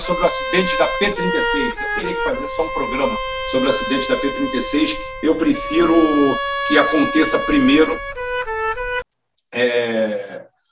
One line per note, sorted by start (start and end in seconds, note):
0.03 1.15 C5
1.15 1.73 A#4
1.76 2.02 G#4
2.02 2.31 A#4
2.32 5.53 C5
5.53 8.15 C#5
8.15 8.44 B4
8.45 8.75 A4
8.76 9.02 B4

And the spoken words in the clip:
sobre o acidente da P-36. Eu teria que fazer só um programa sobre o acidente da P-36. Eu prefiro que aconteça primeiro é,